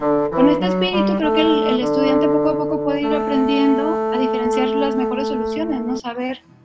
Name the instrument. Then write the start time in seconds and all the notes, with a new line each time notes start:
bassoon
0.00 D3
0.31 E3
0.59 F#3
0.91 G3
1.21 A3
1.79 D3
3.01 A3